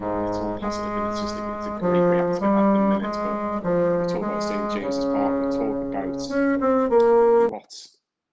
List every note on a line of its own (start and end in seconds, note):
0.00 0.59 G#2
0.61 1.80 G#3
1.80 2.39 F3
2.39 2.99 G3
3.01 3.61 G#3
3.63 4.20 F3
4.20 4.80 G#3
4.80 6.28 C#3
6.28 6.58 C#4
6.60 6.89 C4
6.89 7.49 A#3